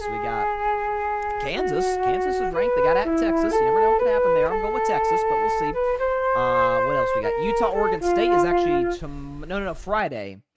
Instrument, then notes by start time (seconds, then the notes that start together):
flute
0.00 G#4
1.52 F#4
2.53 B4
3.04 E4
3.51 A4
3.98 B4
4.49 A4
5.73 B4
5.99 C5
7.22 A#4
7.74 A4
8.01 F4